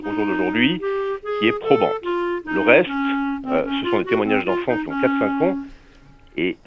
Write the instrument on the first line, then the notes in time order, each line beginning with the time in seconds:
clarinet
0.00 D#4
0.79 G4
1.22 G#4
1.61 A4
2.02 F4
2.43 D#4
2.85 C#4
3.41 C4
3.62 C#4
3.82 F4
4.03 F#4
4.22 C4
4.44 F4
4.65 D#4
4.86 C#4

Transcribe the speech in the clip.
au jour d'aujourd'hui qui est probante. Le reste, euh, ce sont des témoignages d'enfants qui ont 4-5 ans et